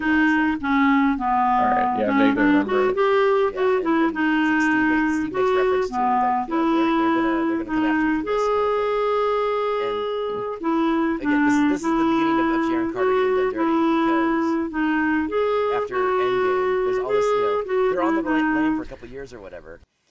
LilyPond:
\new Staff \with { instrumentName = "clarinet" } { \time 4/4 \tempo 4 = 102 dis'4 cis'4 b4. cis'8 | d'8 fis'8 g'4 fis'8 e'8 dis'4~ | dis'4 fis'4 b4 e'4~ | e'4 dis'4 gis'2~ |
gis'2 e'4 d'4 | e'2 fis'4 e'4~ | e'4 dis'4 gis'4 fis'4~ | fis'4 gis'4 fis'8 e'8 dis'4 | }